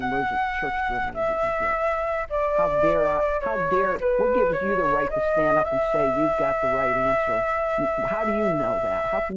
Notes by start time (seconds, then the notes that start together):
0.00 F#5
1.14 E5
2.29 D5
3.40 C#5
4.00 B4
4.52 C#5
5.09 D#5
5.64 E5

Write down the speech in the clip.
emergent church drivel that you get. How dare I? How dare? What gives you the right to stand up and say you've got the right answer? How do you know that? How can